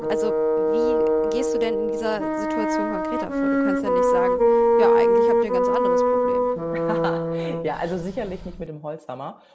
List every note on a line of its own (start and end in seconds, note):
0.00 2.18 D#3
2.18 3.27 D#4
3.27 3.82 C#4
3.83 4.37 B3
4.37 5.46 A#3
5.46 6.55 B3
6.55 7.64 E3